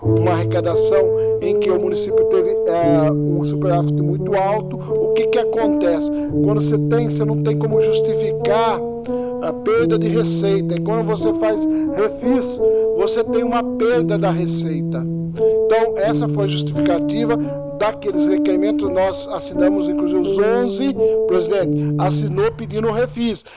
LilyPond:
\new Staff \with { instrumentName = "tuba" } { \time 4/4 \tempo 4 = 86 a,4 a4 gis4 a4 | d2 fis4 a4 | d'4 d2 a4 | ais4 b4 e2 |
e'8 dis'8 cis'8 b8 a4 b4 | e2 a4 d4 | d'4 cis'4 d'4 cis'4 | d'4 g4 a4 d4 | }